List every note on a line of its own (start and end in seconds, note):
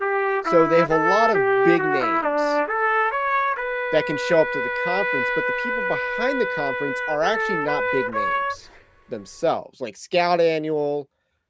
0.00 0.44 G4
0.45 0.89 E4
0.90 1.34 A4
1.34 1.78 G4
1.78 2.00 F#4
2.01 2.22 E4
2.22 2.67 D4
2.67 3.11 A4
3.11 3.55 C#5
3.57 7.22 B4
7.22 7.67 A4
7.67 8.11 B4
8.13 8.57 C#5